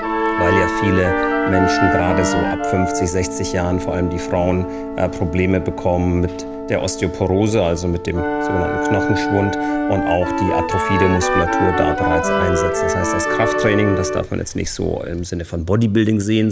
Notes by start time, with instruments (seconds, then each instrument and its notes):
0.00 bassoon A3, clarinet E4, oboe A4, flute C#5
1.02 bassoon A#3, clarinet D4, oboe G4, flute D5
1.30 flute E5
1.51 bassoon A3, oboe A4, flute F5
2.04 bassoon G3, oboe A#4, flute E5
2.29 flute F5
2.43 flute G5
2.54 bassoon D3, oboe A4, flute F5
3.06 bassoon A3, clarinet C#4, flute E5
8.12 bassoon D3, clarinet D4, flute F#5
9.67 bassoon D4
9.93 flute G5
10.19 bassoon C#4, clarinet E4, flute A5
10.44 bassoon B3
10.67 bassoon A3, clarinet A4, oboe C#5
10.97 clarinet F#4
11.18 bassoon B3, oboe D5, flute G5
11.45 bassoon C#4, clarinet E4, oboe A4
11.69 bassoon D4, clarinet F#4, flute F#5
11.95 bassoon B3, clarinet D4, oboe B4
12.21 bassoon G3, clarinet G4, flute E5
12.48 bassoon E3
12.72 bassoon A3, oboe A4
12.98 clarinet E4, flute D5
13.22 bassoon D3, clarinet F#4